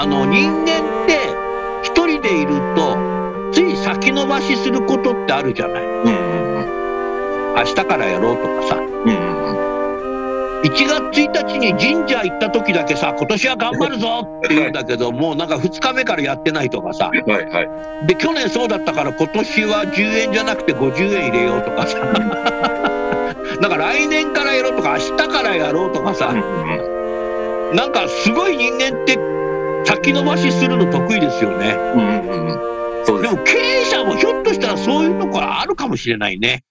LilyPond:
<<
  \new Staff \with { instrumentName = "flute" } { \time 4/4 \tempo 4 = 54 d''1~ | d''4 dis''4 d''4 c''4 | d''4 dis''4 f''2 | g''1~ |
g''2. f''4~ | f''4 dis''2 c''4 | dis''4 d''4 c''2 | f''4 d''4 c''4 ais'4 | }
  \new Staff \with { instrumentName = "horn" } { \time 4/4 ais'2 c''4 ais'4~ | ais'4 c''4 g'2~ | g'2 c''4 ais'4~ | ais'1~ |
ais'2 c''2 | ais'8 gis'8 g'2. | c''4. ais'4. a'4 | c''4 ais'4 g'2 | }
  \new Staff \with { instrumentName = "horn" } { \time 4/4 g'2 a'4 g'4~ | g'4 f'4. d'8 dis'4 | d'4 c'8 dis'4. d'4 | dis'1~ |
dis'2.~ dis'8 d'16 c'16 | d'4 dis'2. | f'2 g'4 f'4~ | f'2 dis'4 d'4 | }
  \new Staff \with { instrumentName = "cello" } { \time 4/4 g8 a8 ais4 fis4 g4~ | g4 a4 b4 c'4 | b4 c'4 gis4 ais4 | dis1 |
dis'4. d'8 c'8 ais8 gis8 a8 | ais8 b8 c'2~ c'8 ais8 | a4 ais4 dis4 f4 | a4 ais4 c'4 g4 | }
>>